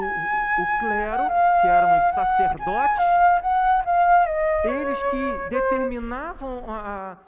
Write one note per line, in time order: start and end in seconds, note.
0.00 1.06 G#5
1.10 1.28 F#5
1.28 2.11 F5
2.11 2.54 F#5
2.59 2.97 G#5
2.97 3.40 F5
3.41 3.83 F#5
3.85 4.25 F5
4.25 4.68 D#5
4.68 5.51 C#5
5.51 5.94 C5